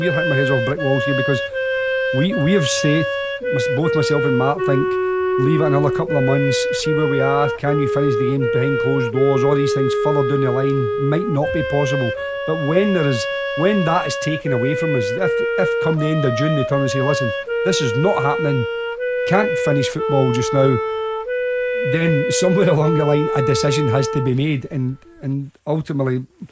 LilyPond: \new Staff \with { instrumentName = "clarinet" } { \time 4/4 \tempo 4 = 79 c''4 cis''4 c''4 cis''4~ | cis''8 b'8 ais'4 fis'2 | b'4 ais'4 gis'4 ais'4 | gis'2. c''4 |
cis''2. b'4 | ais'4 dis''4 cis''4 ais'4~ | ais'4 b'4~ b'16 a'4.~ a'16 | b'2 a'2 | }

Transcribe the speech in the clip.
We're hitting my heads off brick walls here because we we have said both myself and Matt think leave it another couple of months, see where we are. Can you finish the game behind closed doors? All these things further down the line might not be possible. But when there is when that is taken away from us, if if come the end of June they turn and say, listen, this is not happening, can't finish football just now then somewhere along the line a decision has to be made and and ultimately